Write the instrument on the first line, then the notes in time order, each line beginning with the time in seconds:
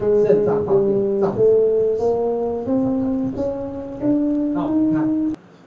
tuba
0.00 G#3
0.68 G3
1.36 A3
1.99 A#3
2.65 C4
3.35 C#4
4.01 D4
4.65 D#4